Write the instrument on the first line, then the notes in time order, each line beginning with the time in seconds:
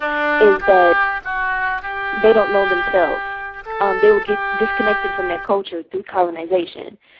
oboe
0.00 D4
0.60 G4
1.24 F#4
1.82 G4
3.65 A4
4.26 G4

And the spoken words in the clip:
is that they don't know themselves. Um, they will get disconnected from their culture through colonization.